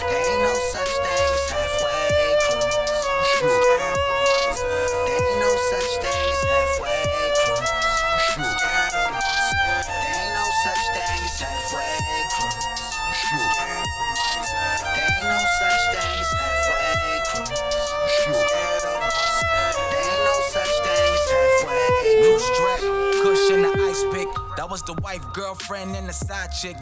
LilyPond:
\new Staff \with { instrumentName = "violin" } { \time 4/4 \tempo 4 = 79 b'4 cis''4 d''2 | cis''8 b'8 cis''4 b'2 | cis''4 d''4 e''4 fis''8. f''16 | g''4 a''2 ais''4~ |
ais''4 a''4 ais''4 a''8 g''8 | f''4 e''2 d''4~ | d''4 e''4 cis''4 d''4 | c''8 b'8 a'8 b'8 g'2 | }